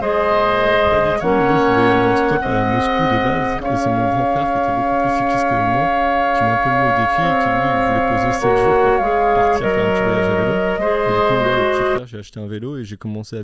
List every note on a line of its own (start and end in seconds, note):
0.00 1.20 G#3
0.00 1.20 G#4
0.00 1.18 C5
0.00 1.20 D#5
1.18 2.40 A#3
1.18 2.38 C#4
1.18 2.38 C#5
1.18 3.60 F#5
2.38 3.58 C4
2.38 8.38 G#4
2.38 3.61 D#5
3.58 7.19 C#4
3.58 10.80 C#5
3.58 8.40 F5
7.21 8.40 C4
8.40 8.99 A#3
8.40 9.01 F#4
8.40 8.97 F#5
8.97 9.59 G#3
8.97 9.61 G#4
8.97 9.58 F5
9.61 10.78 F#3
9.61 10.80 A#4
9.61 11.98 D#5
10.78 11.97 G#3
10.78 11.40 G#4
10.78 11.98 C5
11.40 11.98 F#4